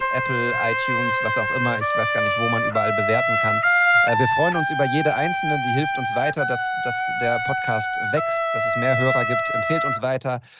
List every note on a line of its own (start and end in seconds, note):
0.00 1.80 C5
1.80 2.71 D5
2.74 3.62 E5
3.62 4.07 F5
4.07 4.53 A5
4.53 6.35 G5
6.36 8.16 F#5
8.16 9.98 E5